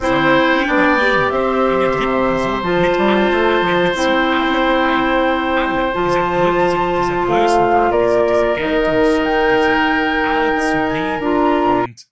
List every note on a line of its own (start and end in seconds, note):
0.00 0.66 C4
0.00 0.65 E4
0.00 0.67 C5
0.00 1.29 G5
0.65 1.31 B3
0.65 0.98 D4
0.65 1.33 D5
1.00 2.63 G4
1.29 1.96 C4
1.29 7.91 C5
1.29 2.61 E5
1.96 2.62 C3
2.62 2.95 F3
2.62 3.94 F4
2.62 3.95 A5
2.97 3.30 G3
3.32 3.60 A3
3.60 3.93 F3
3.94 5.92 C4
3.94 5.92 E4
3.94 5.94 G5
5.93 7.27 F3
5.93 8.56 F4
5.93 7.26 A5
7.27 7.91 A3
7.27 7.91 F5
7.91 8.56 A#3
7.91 11.86 A#4
7.91 8.57 D5
8.58 10.55 D#3
8.58 11.22 D#4
8.58 9.24 D#5
9.24 10.87 G5
10.55 11.19 D#4
10.87 11.20 G#5
11.19 11.85 D4
11.19 11.86 F4
11.19 11.86 A#5